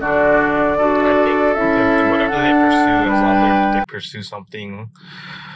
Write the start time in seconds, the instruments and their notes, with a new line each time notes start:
0.00 bassoon D3, clarinet D4, oboe F#4, flute D5
0.77 bassoon D4, clarinet F#4, oboe A4
1.53 bassoon C#4, clarinet E4, flute E5
2.27 clarinet D4, bassoon D4, flute F#5
3.05 bassoon G3, oboe B4, flute G5